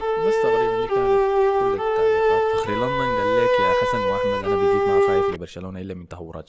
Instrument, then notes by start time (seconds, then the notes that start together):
violin
0.00 A4
0.88 G4
1.77 A4
2.66 B4
4.43 G4